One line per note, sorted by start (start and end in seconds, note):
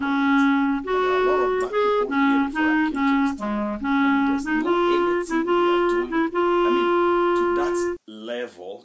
0.00 0.83 C#4
0.84 1.68 F#4
1.69 2.07 G#4
2.07 2.49 C#4
2.52 2.91 D#4
2.91 3.33 C#4
3.37 3.79 G#3
3.80 4.42 C#4
4.42 4.63 D#4
4.63 5.26 F4
5.27 5.44 E4
5.44 6.07 F4
6.07 6.28 E4
6.31 7.97 F4